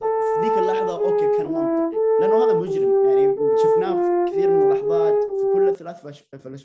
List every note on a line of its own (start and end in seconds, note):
0.01 0.96 A4
0.96 1.44 G#4
1.45 1.92 E4
1.92 2.64 A4
2.66 3.36 G4
3.36 3.84 A4
3.84 4.31 F4
4.31 4.79 G4
4.79 5.27 G#4
5.28 5.75 G4